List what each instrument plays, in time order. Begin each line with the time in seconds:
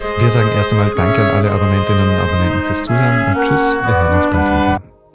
0.00 bassoon G#3, clarinet G#4, oboe C5, flute D#5
0.94 bassoon C#4, oboe C#5, flute E5
1.43 bassoon G#3, oboe C5, flute D#5
2.39 clarinet D#4
2.86 clarinet C#4, bassoon C#4, oboe G#4, flute E5
3.34 bassoon A#3, oboe F#4, flute F#5
3.81 clarinet B3, bassoon B3, flute D5
4.09 clarinet D4
4.31 bassoon G3, oboe B4, flute F#5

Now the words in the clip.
Wir sagen erst einmal Danke an alle Abonnentinnen und Abonnenten fürs Zuhören und Tschüss, wir hören uns bald wieder.